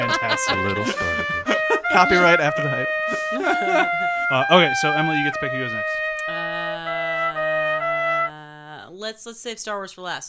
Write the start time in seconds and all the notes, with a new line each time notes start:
0.00 C5
0.95 D5
1.45 D#5
1.83 F5
2.44 D#5
3.42 F5
4.39 G5
5.32 D#5
6.85 E5
7.34 D#5
7.80 E5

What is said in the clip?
A fantastic. little Spartacus. Copyright after the hype. Uh, okay, so Emily, you get to pick who goes next. uh, let's let's save Star Wars for last.